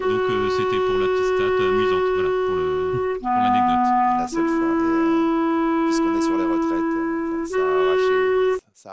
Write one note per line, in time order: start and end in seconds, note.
0.00 3.20 F#4
3.20 4.28 B3
4.31 7.50 E4
7.50 8.57 F#4